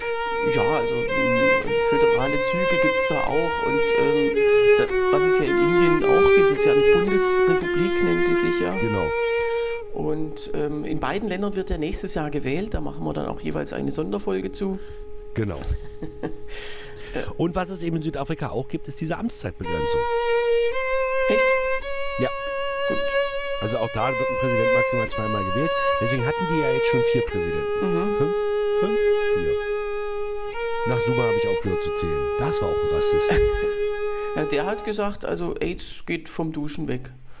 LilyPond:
\new Staff \with { instrumentName = "violin" } { \time 4/4 \tempo 4 = 55 ais'4 c''8 ais'8 c''4 ais'4 | gis'8 fis'8 f'8 g'8 gis'8 fis'8 f'4 | ais'4 gis'2.~ | gis'1~ |
gis'2 ais'4 c''4 | cis''2 c''4 cis''4 | ais'4 gis'2. | ais'4 gis'2. | }